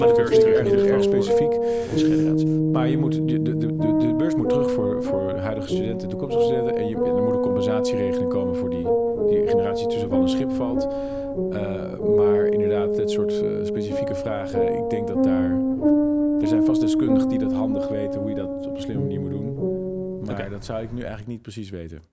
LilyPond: \new Staff \with { instrumentName = "tuba" } { \time 4/4 \tempo 4 = 95 ais8 a8 g4 ais4 dis4~ | dis2 dis'4 b4 | cis'4 fis4 ais4 b4~ | b2 ais8 gis8 ais4 |
c'4 cis'4 fis4 gis4~ | gis2 cis'4 ais4 | c'4 d'4 dis'4 c'4 | cis'2 cis4 fis4 | }